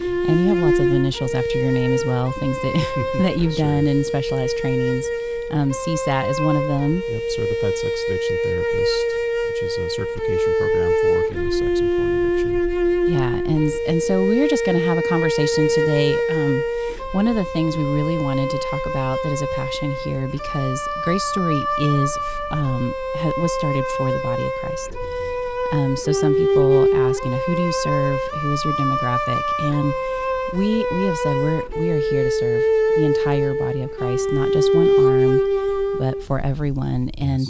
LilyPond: \new Staff \with { instrumentName = "viola" } { \time 4/4 \tempo 4 = 53 f'4 ais'4 c''4 ais'4~ | ais'4 c''4 ais'2~ | ais'4 a'4 f'2 | ais'2. c''4~ |
c''2 d''2 | c''2 b'4 g'4 | c''4 d''4~ d''16 c''8. b'4 | a'2 g'2 | }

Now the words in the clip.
And you have lots of initials after your name as well, things that that you've sure. done in specialized trainings. Um, CSAT is one of them. Yep, certified sex addiction therapist which is a certification program for working with sex and porn addiction. Yeah, and and so we're just going to have a conversation today. Um, one of the things we really wanted to talk about that is a passion here because Grace Story is um, ha, was started for the body of Christ. Mm-hmm. Um, so some people ask, you know, who do you serve? Who is your demographic? And we we have said we're we are here to serve the entire body of Christ, not just one arm, but for everyone. And yes.